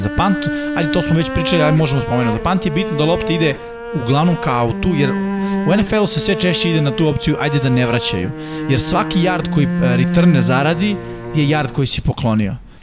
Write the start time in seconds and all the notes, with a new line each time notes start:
0.00 D4
1.18 C4
1.80 A#3
2.36 A3
3.55 A#3
4.68 G3
5.89 A3
7.06 A#3
8.21 D#3
9.42 F3
10.59 A#2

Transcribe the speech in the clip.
Za pant, ali to smo već pričali, ali možemo spomenuti. Za pant je bitno da lopta ide uglavnom ka autu, jer u NFL-u se sve češće ide na tu opciju ajde da ne vraćaju. Jer svaki yard koji e, returner zaradi je yard koji si poklonio.